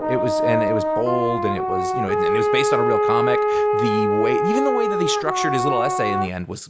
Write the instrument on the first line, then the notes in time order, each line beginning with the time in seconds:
trombone
0.00 D#4
1.05 F4
1.56 F#4
2.08 G#4
5.24 F#4